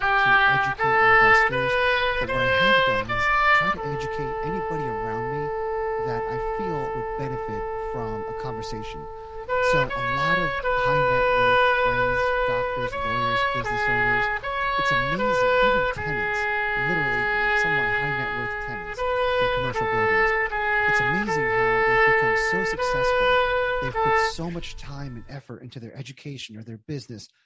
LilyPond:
\new Staff \with { instrumentName = "oboe" } { \time 4/4 \tempo 4 = 79 g'4 a'4 b'4 c''4 | d''4 a'2.~ | a'1~ | a'8 b'8 cis''4 b'2~ |
b'4 cis''4 gis'4 cis''4 | b'4 gis'2.~ | gis'4 b'4 a'4 gis'4 | a'2 b'4. a'8 | }